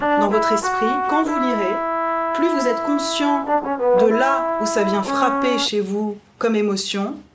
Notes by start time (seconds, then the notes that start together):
0.00 D4
0.31 E4
0.63 F#4
1.26 E4
3.46 D4
3.64 C#4
3.78 B3
4.09 E4
5.06 C#4